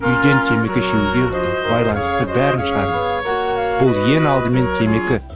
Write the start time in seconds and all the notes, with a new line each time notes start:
0.00 A#3 C#4 F4 A#4
0.61 F#3 F#4 C#5
0.68 A#4
1.28 F3 C5 D#5
1.62 D#3
1.92 C#3 G#4 C#5 F5
2.26 F#4 C5 D#5
2.57 C#4 G#4 C#5 F5
2.91 B3
3.22 A#3 F#4 F#5
3.56 F5
3.85 B3 B4 D#5
4.52 F#3 A#4 C#5
4.83 F4 G#4